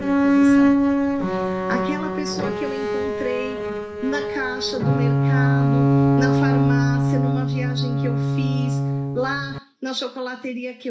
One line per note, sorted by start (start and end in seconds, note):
0.00 1.20 C#4
1.21 2.41 F#3
2.42 4.82 G#3
4.82 9.58 C#3